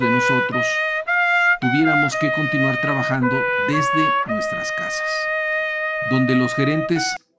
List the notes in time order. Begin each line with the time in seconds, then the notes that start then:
0.00 B4
0.51 D#5
1.06 F5
1.61 F#5
1.84 F5
2.11 D#5
3.21 B4
3.71 C#5
4.27 D#5
6.94 F#5